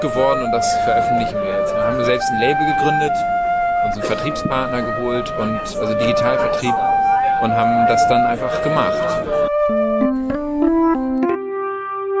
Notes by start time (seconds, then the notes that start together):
0.00 D#5
0.43 F5
1.32 D5
2.19 G5
3.07 F5
3.96 D#5
5.73 D5
6.63 G5
7.47 F5
8.37 D#5
9.26 D5